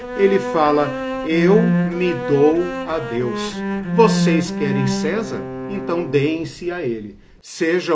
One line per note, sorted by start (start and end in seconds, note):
0.00 0.64 B3
0.66 1.30 C4
1.30 1.92 F3
1.92 2.56 B3
2.56 2.88 C4
2.90 3.19 A#3
3.19 3.51 G#3
3.52 3.84 G3
3.84 4.45 F3
4.45 5.09 G3
5.11 6.39 C3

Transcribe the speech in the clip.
ele fala: Eu me dou a Deus. Vocês querem César? Então deem-se a ele. Seja